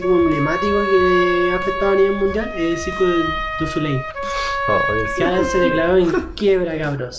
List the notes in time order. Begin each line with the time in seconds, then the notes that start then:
0.00 C#5
2.40 D#5
4.14 C#5
5.32 C5